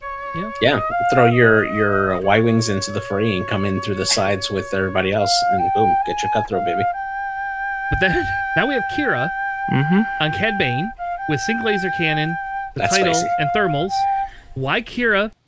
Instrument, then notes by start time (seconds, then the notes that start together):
flute
0.01 C#5
0.69 D#5
0.90 F5
1.31 D#5
2.23 C#5
5.15 F5
5.57 G5
6.02 G#5
6.51 F5
6.92 G5
10.98 F5
11.17 G5
12.78 F5
13.86 G5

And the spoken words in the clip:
yeah, Yeah, throw your your Y wings into the fray and come in through the sides with everybody else, and boom, get your cutthroat, baby. But then now we have Qi'ra hmm on Cad Bane with sync laser cannon, the That's title, spicy. and thermals. Why Qi'ra?